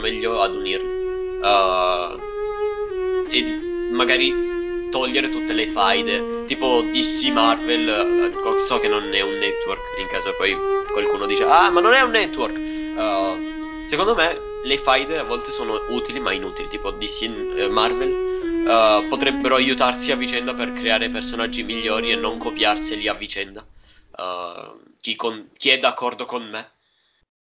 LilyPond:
\new Staff \with { instrumentName = "viola" } { \time 4/4 \tempo 4 = 83 fis'2. gis'4 | fis'8 dis'8 f'2 dis'4 | ais4 dis'4 d'8 dis'8 f'8 g'8 | gis'8 ais'4 b'4 g'8 gis'8 g'8 |
f'8 dis'2. gis'8~ | gis'1 | fis'4. e'8 dis'8 cis'8 b4~ | b2 ais4 dis'4 | }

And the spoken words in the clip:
meglio ad unirli. Uh, e magari togliere tutte le faide, tipo DC Marvel, eh, so che non è un network, in caso poi qualcuno dice, ah, ma non è un network. Uh, secondo me le faide a volte sono utili ma inutili, tipo DC eh, Marvel uh, potrebbero aiutarsi a vicenda per creare personaggi migliori e non copiarseli a vicenda. Uh, chi, con- chi, è d'accordo con me?